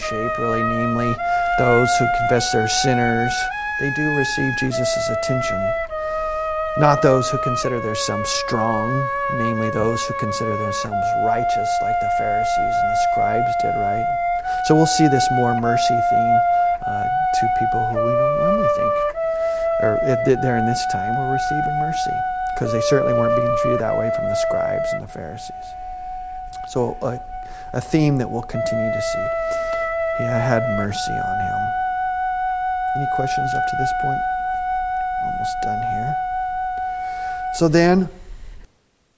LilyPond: \new Staff \with { instrumentName = "flute" } { \time 4/4 \tempo 4 = 51 dis''4 f''4 fis''4 gis''4 | e''4 dis''4. cis''4.~ | cis''4~ cis''16 f''2~ f''8.~ | f''16 fis''4 f''4 fis''4 d''8.~ |
d''16 e''4 fis''2 d''8.~ | d''16 e''4 fis''2~ fis''8.~ | fis''16 e''2 fis''4.~ fis''16~ | fis''1 | }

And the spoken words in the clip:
shape, really, namely those who confess they're sinners. They do receive Jesus' attention. Not those who consider themselves strong, namely those who consider themselves righteous, like the Pharisees and the scribes did, right? So we'll see this more mercy theme uh, to people who we don't normally think or in this time, were receiving mercy because they certainly weren't being treated that way from the scribes and the Pharisees. So, a, a theme that we'll continue to see. He had mercy on him. Any questions up to this point? Almost done here. So then,